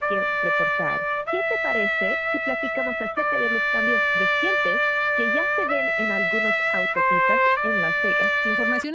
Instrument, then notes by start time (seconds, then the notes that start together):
trumpet
0.01 D5
1.26 E5
3.16 D5
5.68 E5
6.95 C5
7.56 D5